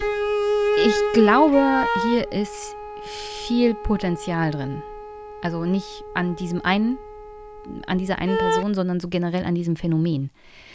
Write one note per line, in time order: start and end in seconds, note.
0.00 1.49 G#4
1.52 2.22 A#4
2.22 8.22 G#4
8.26 8.63 A4